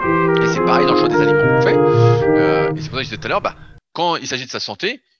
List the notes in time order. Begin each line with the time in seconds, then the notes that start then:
0.00 E3 G4 C5
0.28 A#4
0.53 F3 C4 F4 G#4
0.84 D#3
1.10 D3 A#3 A#4
1.38 C3 D#4
1.65 D3 F4 G#4
1.92 A#2
2.19 D#3 D#4 G4